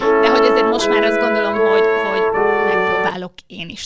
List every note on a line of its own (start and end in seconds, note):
0.00 0.79 A3
0.00 0.78 C#4
0.00 1.57 E4
0.00 0.76 A4
0.79 1.54 G#3
0.79 2.34 E4
0.79 1.53 B4
1.53 2.32 A3
1.53 3.11 A4
1.53 2.31 C#5
2.33 2.72 G#3
2.33 3.11 F#4
2.33 3.11 D5
2.72 3.11 F#3